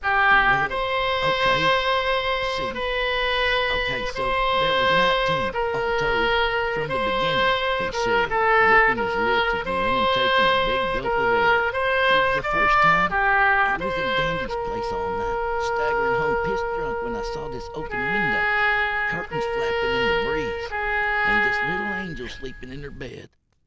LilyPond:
\new Staff \with { instrumentName = "oboe" } { \time 4/4 \tempo 4 = 87 g'4 c''2. | b'2 c''2 | ais'2 c''4. ais'8 | a'4 ais'4 c''2 |
ais'4 c''4 d''4 g'4 | c''4 ais'2.~ | ais'2 gis'2 | ais'2 gis'2 | }